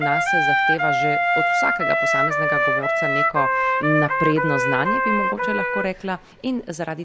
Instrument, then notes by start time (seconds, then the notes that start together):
trumpet
0.00 F5
0.26 G5
0.78 F5
1.79 E5
2.29 D5
2.81 E5
3.34 C5
3.82 D5
4.09 C5
4.36 B4
4.84 C5
5.38 B4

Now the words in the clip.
nas se zahteva že od vsakega posameznega govorca neko napredno znanje, bi mogoče lahko rekla. In zaradi